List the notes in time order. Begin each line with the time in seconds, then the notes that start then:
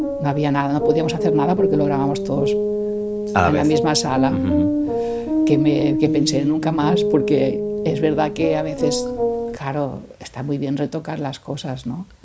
0.00 C#4
0.79 A#3
1.16 G#3
1.56 G3
2.34 G#3
3.70 A#3
4.12 C4
4.47 D4
4.87 A#3
5.26 D#4
6.03 D#3
6.81 G#3
8.39 C#4
8.78 B3
9.17 A#3